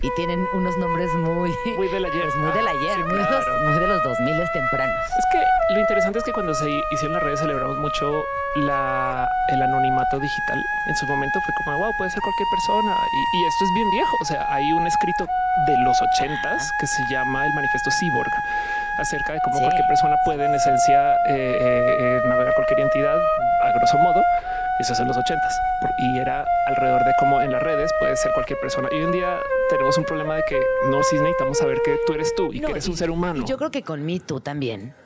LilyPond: \new Staff \with { instrumentName = "flute" } { \time 4/4 \tempo 4 = 59 b'2 cis''4 dis''4 | e''4 fis''8 e''8 dis''2 | cis''4 fis''4 gis''2 | ais''2 gis''4 fis''4 |
gis''2. fis''4 | f''4 dis''2 f''4 | fis''2 f''4 dis''4 | cis''4 c''8 cis''16 dis''16 c''4 ais'4 | }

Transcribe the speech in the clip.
y tienen unos nombres muy Muy del ayer. pues muy del Ajá, ayer, sí, muy, de claro. los, muy de los 2000 tempranos. Es que lo interesante es que cuando se hicieron las redes celebramos mucho la, el anonimato digital. En su momento fue como, wow, puede ser cualquier persona. Y, y esto es bien viejo. O sea, hay un escrito de los ochentas que se llama el manifiesto Cyborg acerca de cómo Sí. cualquier persona puede en esencia eh, eh, eh, navegar cualquier entidad a grosso modo. Eso es en los ochentas y era alrededor de cómo en las redes puede ser cualquier persona. Y hoy en día tenemos un problema de que no, sí necesitamos saber que tú eres tú y No, que eres y- un ser humano. yo creo que con Me Too también.